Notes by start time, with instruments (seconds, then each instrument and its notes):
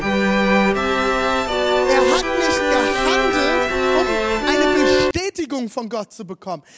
0.00 cello G3, viola G4, violin B4 G5
0.74 cello C4, violin E5 A5
1.46 cello B3, viola F#4, violin D5
1.83 violin C5
2.21 cello E4, viola G4, violin B4 G5
2.59 cello D4
2.93 cello C4, violin E5
3.32 cello B3
3.69 cello C4, viola F#4, violin A5
4.05 cello A3, viola C5
4.40 cello D4, viola F#4, violin D5
4.76 violin C5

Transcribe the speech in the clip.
Er hat nicht gehandelt, um eine Bestätigung von Gott zu bekommen.